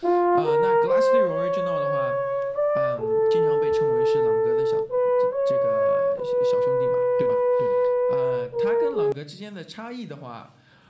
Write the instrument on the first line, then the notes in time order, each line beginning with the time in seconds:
horn
0.03 F4
0.44 A#4
0.87 C5
1.28 C#5
2.55 D5
2.99 A4
4.89 B4
5.32 C#5
6.17 B4
8.52 A#4
8.93 G#4